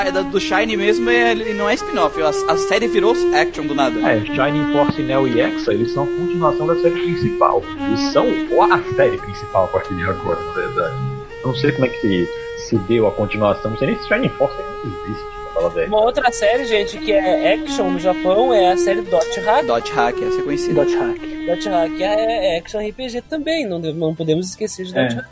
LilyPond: \new Staff \with { instrumentName = "viola" } { \time 4/4 \tempo 4 = 85 cis'8 dis'8 f'4 ais'8 gis'8 g'4 | f'4 dis'4 d'4 dis'4 | f'2~ f'8. dis'16 cis'8 dis'8 | f'8 fis'8 gis'2. |
ais'2 gis'2~ | gis'2. ais'4 | dis'4 cis'8 dis'8 f'4 ais'4 | gis'8 fis'8 f'4 dis'2 | }